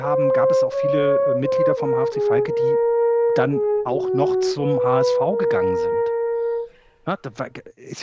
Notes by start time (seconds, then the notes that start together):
0.00 C5
0.70 C#5
1.42 C5
1.77 A#4
2.12 G#4
2.45 A#4
3.49 G#4
3.86 F#4
4.58 B4
5.28 A#4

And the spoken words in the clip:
haben, gab es auch viele äh, Mitglieder vom HFC Falke, die dann auch noch zum HSV gegangen sind. Ja, das ist